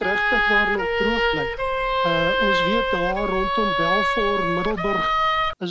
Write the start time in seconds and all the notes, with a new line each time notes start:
0.00 G#4
0.78 A#4
1.58 C5
3.15 C#5
4.76 D#5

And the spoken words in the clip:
regtig waar nog droog bly. Uh ons weet daar rondom Belfort, Middelburg is